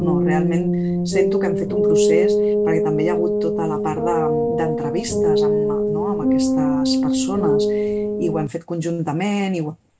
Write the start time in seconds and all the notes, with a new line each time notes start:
0.00 F3
1.11 G3
1.69 G#3
3.96 A#3
5.09 G#3
6.22 C4
7.35 G#3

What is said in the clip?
No, realment sento que hem fet un procés perquè també hi ha hagut tota la part d'entrevistes de, amb, no, amb aquestes persones i ho hem fet conjuntament, igual,